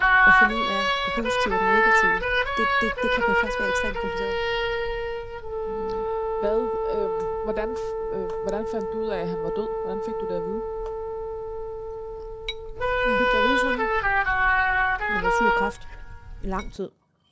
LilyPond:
\new Staff \with { instrumentName = "oboe" } { \time 4/4 \tempo 4 = 122 fis'4 cis''4. b'8 a'4~ | a'8 b'8 cis''4 b'8 ais'8 b'4 | ais'2. a'4~ | a'1~ |
a'1~ | a'1~ | a'2 b'2 | a'8 g'8 fis'4. gis'8 ais'4 | }